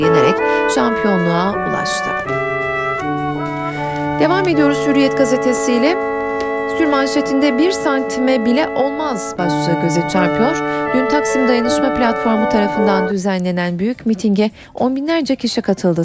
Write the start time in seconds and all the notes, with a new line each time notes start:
0.00 A3 C#4 E4 A4
0.38 D4 B4
0.75 E4 A4 C#5
1.50 F#3 F#4 D5
2.24 C#3 G4 E5
2.97 D3 F#4 F#5
3.37 E4
3.75 D4
4.50 A3 C#4 E5
9.35 D3 D4 F#5
10.12 D4 A4 D5
10.85 A3 E5
11.26 C#5
11.62 D4 D5 F#5
11.99 C#4
12.35 B3 D4
12.73 A3 C#5